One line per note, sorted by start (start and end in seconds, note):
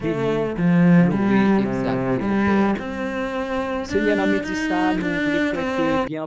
0.01 0.56 A3
0.57 1.11 F3
1.11 1.64 G3
1.64 2.19 C3
2.19 2.75 G3
2.79 3.89 C4
3.89 4.43 D4
4.43 4.98 D#4
5.01 5.55 D4
5.55 6.08 C4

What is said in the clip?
bénir louer, exalter au Père. Seigneur, dans midi ça, nous voulons croire que gain